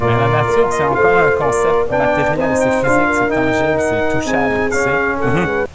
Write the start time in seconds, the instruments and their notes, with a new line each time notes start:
0.00 tuba A#2, trombone F4, horn A#4, trumpet D5
0.48 tuba A#3
0.70 trumpet D#5
0.94 tuba A3, horn C5, trumpet F5
1.40 tuba A#3, horn A#4, trumpet D5
1.87 tuba B3, trombone D4, horn D5, trumpet G5
2.35 tuba C4, trombone D#4, horn C5, trumpet G#5
2.59 trumpet G5
2.83 tuba D4, trombone F4, trumpet F5
3.06 horn A#4
3.28 tuba D#4, trombone D#4, trumpet G5
3.77 trumpet F#5
4.24 tuba C4, horn G#4, trumpet G#5
4.70 tuba C#4, trombone C#4, trumpet F5
5.16 horn A4, trumpet F#5
5.23 tuba A3
5.42 tuba G#3, horn B4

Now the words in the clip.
Mais la nature, c'est encore un concept matériel, c'est physique, c'est tangible, c'est touchable, tu sais. Mhm.